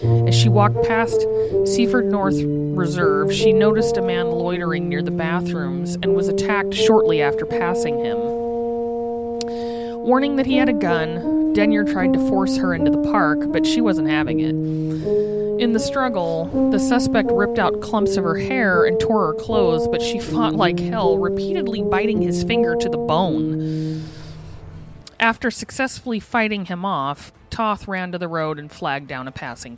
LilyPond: \new Staff \with { instrumentName = "tuba" } { \time 4/4 \tempo 4 = 80 ais,4 ais8 a8 g4 d4 | g8 a8 ais4 f2 | g4 a4 ais2~ | ais2 d'8 ais8 dis'8 d'8 |
c'4 d'4 dis'4 dis4 | gis4 cis'4 c'4 ais8 gis8 | g4 a4 ais4 dis8 f8 | g4 gis8 f8 ais4 dis4 | }